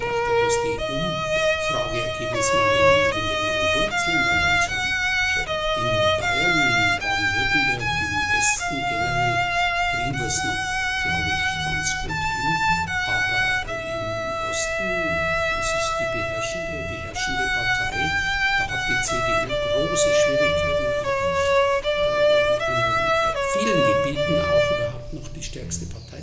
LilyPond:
\new Staff \with { instrumentName = "violin" } { \time 4/4 \tempo 4 = 77 ais'4 dis''2 cis''4 | dis''4 f''4 fis''4 dis''4 | f''4 g''4 gis''4 f''4~ | f''4 fis''2~ fis''8 a''8~ |
a''8 fis''4 e''2~ e''8~ | e''2 fis''4 g''4 | fis''8 e''8 d''2 cis''4 | d''4 e''4 cis''4 d''4 | }